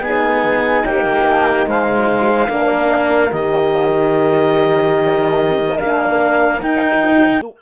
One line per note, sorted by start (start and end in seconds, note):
0.00 0.82 B3
0.00 2.48 D#4
0.00 0.85 G#4
0.00 0.84 G#5
0.84 1.66 A#3
0.84 1.67 G4
0.84 1.66 G5
1.66 2.48 G#3
1.66 2.48 C5
1.66 3.32 F5
2.48 3.30 A#3
2.48 3.30 D4
2.48 7.41 A#4
3.30 5.78 D#3
3.30 5.77 G4
3.30 5.78 D#5
5.79 6.61 A#3
5.79 6.59 D4
5.79 6.61 F5
6.59 7.41 D#4
6.59 7.41 G5